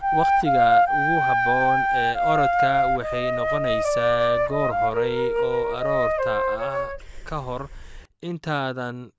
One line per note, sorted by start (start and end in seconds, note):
0.00 0.43 G5
0.44 0.86 F5
0.86 2.14 G5
2.14 2.99 F5
3.00 3.84 D#5
3.84 4.48 D5
4.49 4.70 D#5
4.70 4.91 F5
4.92 5.76 A#4
5.76 6.18 D#5
6.18 6.57 C5
6.57 7.00 C#5